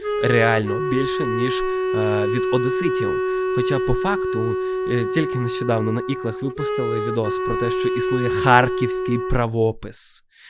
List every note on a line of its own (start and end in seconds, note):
0.00 0.62 G#4
0.63 6.55 F#4
6.55 7.18 G#4
7.21 9.36 F#4